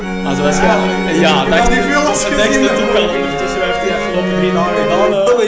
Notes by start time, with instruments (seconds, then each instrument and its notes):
0.00 cello F#3, viola C#4, violin A#4 F#5
1.55 violin F5
2.06 cello G#3, viola G#4, violin C5 D#5
3.09 cello C#4, violin C#5 F5
3.36 cello C4
3.59 cello A#3, viola A#4
3.87 cello G#3
4.13 cello F#3, violin D#5
4.63 cello G#3, viola G#4, violin C5
4.90 viola F#4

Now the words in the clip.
zoals Ja, je... ik- ik- Ja, ik die films gezien, dat ook al ondertussen. heeft hij de afgelopen drie dagen gedaan. Oh, eh.